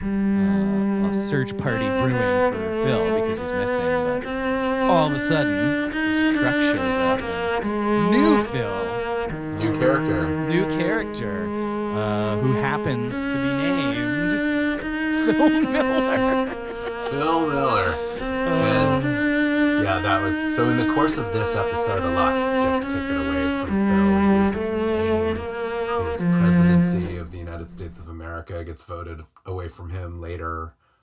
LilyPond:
\new Staff \with { instrumentName = "cello" } { \time 4/4 \tempo 4 = 71 g2 c'8 b8 a4 | b4 c'4 d'4 dis'8 d'8 | c'8 ais8 gis4 ais4 dis4~ | dis4 gis2~ gis8 cis'8~ |
cis'8 d'4 dis'4 c'4 ais8~ | ais4. c'4 d'4 dis'8~ | dis'4 ais4 c'4 cis'4 | g4 a4 ais4 f4 | }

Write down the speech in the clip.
uh, a search party brewing for phil because he's missing but all of a sudden this truck shows up and new phil New character. new character uh, who happens to be named phil miller Phil Miller. and yeah, that was so in the course of this episode, a lot gets taken away from Phil. He loses his name. His presidency of the United States of America gets voted away from him later.